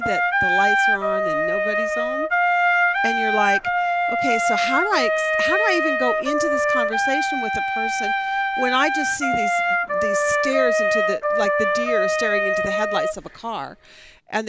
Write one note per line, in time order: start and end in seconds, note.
0.00 0.31 F5
0.31 0.97 G5
1.01 2.30 D#5
2.30 2.94 F5
2.94 3.60 G5
3.64 4.91 F5
4.91 6.23 D#5
6.25 6.91 D5
6.91 9.20 G5
9.20 9.86 F5
9.88 10.51 D5
10.51 11.17 D#5
11.22 11.85 D5
11.85 13.17 D#5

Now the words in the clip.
that the lights are on and nobody's home and you're like, okay, so how do I how do I even go into this conversation with a person when I just see these these stares into the like the deer staring into the headlights of a car, and